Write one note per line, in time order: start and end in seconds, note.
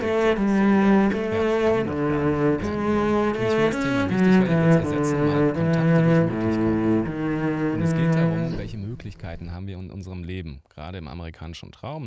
0.00 0.36 A3
0.36 1.10 G3
1.12 1.85 A3
1.85 2.59 D3
2.61 3.35 G#3
3.35 3.72 A3
3.72 4.09 C#4
4.09 4.46 F#3
4.46 4.83 E3
4.83 5.55 D3
5.55 6.29 E3
6.30 7.04 A2
7.05 7.78 D#3
7.78 8.52 E3